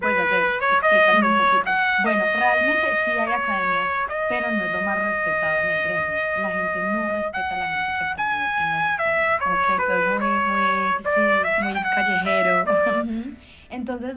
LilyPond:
\new Staff \with { instrumentName = "trumpet" } { \time 4/4 \tempo 4 = 147 b'4. cis''8 dis''4 cis''4 | fis''4 dis''2. | cis''2 dis''2~ | dis''1~ |
dis''2 fis''2 | gis''2 e''4 cis''4 | b'4 cis''2 d''4 | e''8 fis''16 g''16 fis''4 e''4 d''4 | }